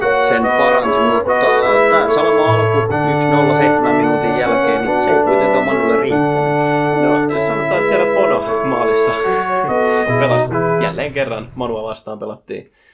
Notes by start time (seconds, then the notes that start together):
0.00 A#3 F#4 C#5 F#5
0.41 B3 B4 D#5
0.82 C#4 E4 G#4 C#5
1.04 A#4
1.23 B3 F#4 B4 D#5
1.44 A3
1.61 G#3 E4 E5
2.06 A3 A4 C#5
2.46 A2
2.89 D3 D4 F#5
3.59 D4
3.83 E5
4.02 F#5
4.23 C#4
4.43 B3 C#4 C#5
4.61 A#3
4.84 B3 D4 F#4
5.07 A3
5.23 G3 B4 E5
5.66 A3 C#4 A4
6.07 D3 D4 F#5
6.92 D4
7.29 C#4 E4 E5
7.72 G#3 B4
8.45 A3 A4 C#5
9.23 F#3 F#4
9.46 C#5
9.67 B3 A4 D#5
10.07 B2 E4 G#4
10.27 D#4 F#4
10.48 E3 E4 G#4 B4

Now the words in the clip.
sen paransi, mutta tämä Salama alku 1-0 7 minuutin jälkeen, niin se ei kuitenkaan Manulle riittänyt. No sanotaan, että siellä Bono maalissa pelasi. Jälleen kerran Manua vastaan pelattiin.